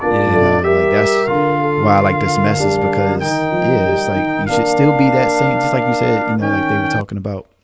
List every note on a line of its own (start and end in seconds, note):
0.00 0.31 A#3
0.00 0.64 D4
0.00 0.63 F4
0.00 0.63 D5
0.31 0.62 A3
0.62 1.25 G3
0.62 1.27 G4
0.62 1.59 A#4
0.62 1.26 E5
1.26 2.55 D3
1.26 2.55 F4
1.26 3.18 F5
1.61 1.91 A4
1.91 7.01 A#4
2.56 3.22 G3
2.56 3.19 D4
3.19 3.50 D#3
3.19 4.47 D#4
3.19 4.46 G5
3.50 3.82 F3
3.84 4.12 G3
4.12 4.44 D#3
4.46 6.38 A#3
4.46 6.38 D4
4.46 6.37 F5
6.38 7.01 D#3
6.38 7.01 C#4
6.38 7.01 G5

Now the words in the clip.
Yeah. You know, and like that's why I like this message because yeah, it's like you should still be that same just like you said, you know, like they were talking about